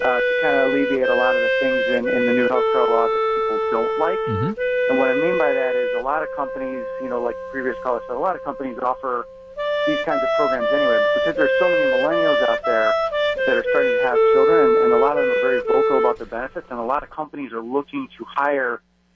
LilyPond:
\new Staff \with { instrumentName = "clarinet" } { \time 4/4 \tempo 4 = 119 b'2 c''2 | b'4 a'2.~ | a'4 b'2. | c''1~ |
c''2. d''4 | e''4 d''4. c''4. | d''4 e''4 d''8 c''8 b'4 | a'2 b'4 a'4 | }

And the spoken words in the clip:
uh, to kind of alleviate a lot of the things in, in the new healthcare law that people don't like. mm-hmm. And what I mean by that is a lot of companies, you know, like previous caller said, a lot of companies offer these kinds of programs anyway. But because there's so many millennials out there that are starting to have children, and, and a lot of them are very vocal about their benefits, and a lot of companies are looking to hire